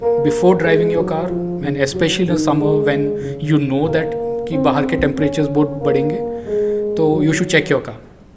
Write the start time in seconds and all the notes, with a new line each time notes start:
0.01 A#3
0.64 G#3
0.97 F#3
1.29 F3
1.60 C#3
1.92 F#3
2.28 D#3
2.58 G#3
3.21 C#3
3.86 A#3
4.51 C4
5.17 C#4
5.80 A#3
6.45 G#3
7.12 F#3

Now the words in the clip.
before driving your car and specially in summer when you know that कि बाहर के टेम्परेचर्स बहुत बढ़ेंगे तो you should check your car